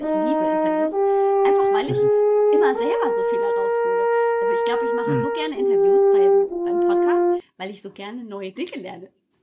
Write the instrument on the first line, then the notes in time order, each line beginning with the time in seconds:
horn
0.00 D#4
0.91 G4
1.84 G#4
2.74 A#4
5.55 G4
6.50 F4